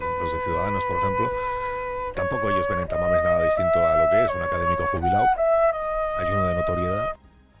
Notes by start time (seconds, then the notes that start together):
0.00 B4
2.15 C#5
2.87 D#5
3.56 E5
4.27 C#5
5.00 F#5
5.36 E5
5.72 D#5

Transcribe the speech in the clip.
los de Ciudadanos, por ejemplo, Tampoco ellos ven en Tamames nada distinto a lo que es un académico jubilado. Hay uno de notoriedad